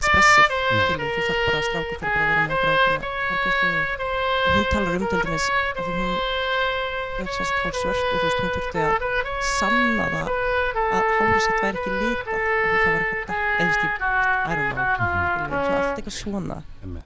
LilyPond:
\new Staff \with { instrumentName = "oboe" } { \time 4/4 \tempo 4 = 120 d''4 c''4 ais'2 | gis'4 c''4 cis''2 | c''2 ais'8 cis''4 c''8~ | c''2~ c''8 cis''4 b'8~ |
b'4. a'8 b'8 cis''4.~ | cis''8 b'4 a'2 b'8~ | b'8 a'2 gis'4. | fis'4 gis'8 fis'8 f'4 cis'4 | }